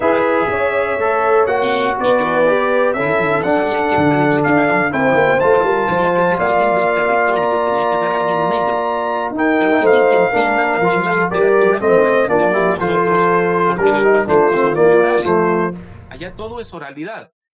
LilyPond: <<
  \new Staff \with { instrumentName = "trumpet" } { \time 4/4 \tempo 4 = 122 e''2. fis''4 | d''2 e''4 fis''4~ | fis''4 f''4 g''4 a''4~ | a''4 f''2 ais''4~ |
ais''2. g''4 | f''2. d''4 | dis''4 d''4 c''2 | ais'4 c''4 d''4 c''4 | }
  \new Staff \with { instrumentName = "horn" } { \time 4/4 b'4 cis''2. | b'2 a'2~ | a'2 c''4. ais'8 | c''4 d''2.~ |
d''2. ais'4 | c''4 ais'4. a'8 ais'4 | c''4 f'8 g'8 a'2 | g'4 f'2. | }
  \new Staff \with { instrumentName = "trombone" } { \time 4/4 gis'2 a'4 fis'4~ | fis'4 g'4 e'4 d'4~ | d'2 e'4 f'4~ | f'1~ |
f'2. dis'4~ | dis'4 d'4 f'4 g'4 | c'4 d'8 e'8 f'2 | d'8 dis'8 d'8 c'8 ais4 a4 | }
  \new Staff \with { instrumentName = "tuba" } { \time 4/4 e'4 cis'4 a4 ais4 | b2 cis'4 d'4 | d4 d'4 c'8 ais8 a8 g8 | f4 ais2.~ |
ais2. dis'4 | a4 ais4 f4 g4 | a4 ais4 f2 | g4 a4 ais4 f4 | }
>>